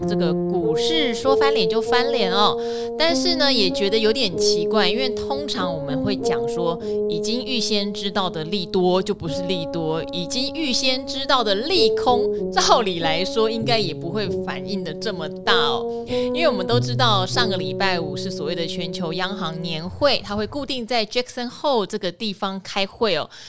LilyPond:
\new Staff \with { instrumentName = "tuba" } { \time 4/4 \tempo 4 = 97 f4 ais4 a4 ais4~ | ais4 c'4 cis'4 gis4~ | gis4 cis'8 c'8 ais4 gis4~ | gis2. cis'4~ |
cis'2. a8 gis8 | fis4 cis'4 cis4 fis4~ | fis4 ais4 b4 b,4 | fis1 | }